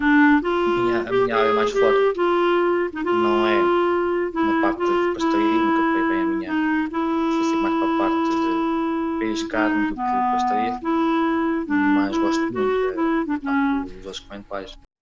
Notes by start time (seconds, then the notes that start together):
0.00 D4
0.41 F4
1.08 G4
1.30 G#4
1.72 G4
2.15 F4
2.93 D#4
3.03 F4
4.31 E4
4.76 F4
5.16 E4
6.44 D#4
6.90 E4
9.50 D#4
9.94 B3
10.81 E4
11.65 D4
12.08 E4
12.52 F#4
12.93 E4
13.25 D4
13.42 C#4